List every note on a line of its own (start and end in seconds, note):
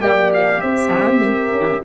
0.00 0.62 A#3
0.00 1.82 G4
0.00 0.61 D5
0.00 0.31 G5
0.33 0.61 F5
0.61 1.51 C4
0.61 1.21 C5
0.61 1.82 E5
1.23 1.83 A#4
1.51 1.82 C#4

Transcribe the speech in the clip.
da mulher, sabe? Ah.